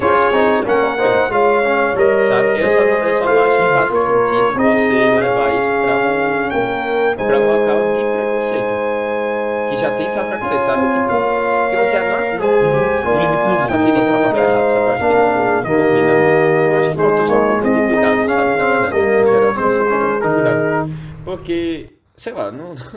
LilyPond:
<<
  \new Staff \with { instrumentName = "trumpet" } { \time 4/4 \tempo 4 = 92 cis''4 fis''4 f''4 dis''4~ | dis''4 f''4 cis''4 dis''4 | f''2 g''4 gis''4~ | gis''1~ |
gis''4 f''2 gis''4~ | gis''4 g''4 f''2 | dis''2 c''8 cis''8 dis''4 | f''4 dis''8 cis''8 c''4 ais'4 | }
  \new Staff \with { instrumentName = "horn" } { \time 4/4 gis'4 ais'8 c''8 cis''2 | c''2 ais'4 gis'4~ | gis'2 ais'4 c''4~ | c''1 |
cis''2. c''4 | d''4 ais'4 c''4 ais'8 gis'8 | g'2 dis'4 gis'4~ | gis'4 ais'4 gis'2 | }
  \new Staff \with { instrumentName = "trombone" } { \time 4/4 f'8 dis'8 cis'8 dis'8 f'8 cis'8 ais'4 | gis'4 f'2 dis'4 | cis'2. dis'4~ | dis'1 |
f'2 ais'4 gis'8 g'8 | f'4 dis'2 d'4 | ais2 gis4. dis'8 | cis'8 c'8 ais4 c'8 cis'8 dis'4 | }
  \new Staff \with { instrumentName = "tuba" } { \time 4/4 cis'8 c'8 ais4 gis4 g4 | gis4 a4 ais4 c'4 | cis'2 ais4 gis4~ | gis1 |
cis'8 c'8 ais2 gis4 | ais4 dis'4 gis4 ais4 | dis2 gis8 ais8 c'4 | cis'4 g4 gis4 dis4 | }
>>